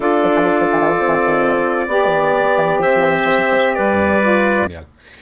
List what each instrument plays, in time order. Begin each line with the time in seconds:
0.00 bassoon D4, saxophone F4, clarinet A4, trumpet D5
0.98 bassoon C4
1.87 bassoon B3, saxophone G4, clarinet D5
2.79 bassoon C4, clarinet C5, trumpet E5
3.74 bassoon G3, clarinet B4, trumpet D5
4.21 saxophone F4